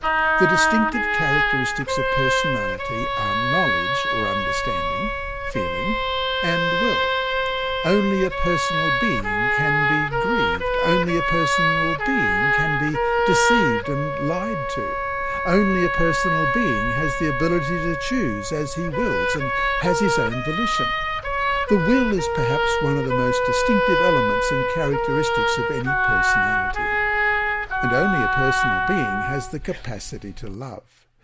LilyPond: \new Staff \with { instrumentName = "oboe" } { \time 4/4 \tempo 4 = 65 dis'4 gis'4 c''4 cis''4~ | cis''2 c''2~ | c''4 cis''4 gis'4 ais'8 b'8 | cis''4 gis'4 ais'4 cis''4~ |
cis''1~ | cis''8 b'8 cis''8 ais'8 dis''4 cis''8 b'8 | ais'4 b'2 ais'4 | fis'4 gis'4 fis'2 | }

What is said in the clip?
The distinctive characteristics of personality are knowledge or understanding, feeling, and will. Only a personal being can be grieved. Only a personal being can be deceived and lied to. Only a personal being has the ability to choose as he wills and has his own volition. The will is perhaps one of the most distinctive elements and characteristics of any personality. And only a personal being has the capacity to love.